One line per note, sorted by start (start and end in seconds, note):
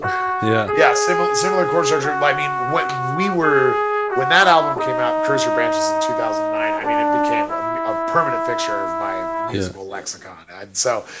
0.02 0.67 F#4
0.67 2.03 G#4
2.03 3.39 F#4
3.42 4.10 G#4
4.10 4.42 F#4
4.42 4.76 E4
4.78 6.82 D#4
6.84 7.48 D4
7.48 9.53 E4